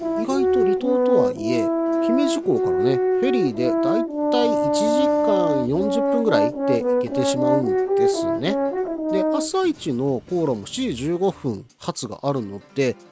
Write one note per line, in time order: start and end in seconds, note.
0.00 0.27 E4
0.28 0.80 F#4
0.80 1.35 B3
1.36 2.43 E4
2.43 3.52 F#4
3.54 4.07 E4
4.07 5.71 D4
5.71 6.24 C#4
6.24 6.51 D4
6.53 6.78 C#4
6.78 7.05 B3
7.09 7.35 C#4
7.35 7.62 D4
7.62 7.87 F#4
7.87 8.13 G4
8.13 8.41 E4
8.44 8.71 C#4
8.71 8.85 F#4
8.85 8.96 E4
8.96 9.50 D#4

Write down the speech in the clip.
意外と離島とはいえ、姫路港からね、フェリーでだいたい1時間40分ぐらいで行けてしまうんですね。で、朝一の航路も7時15分発があるので、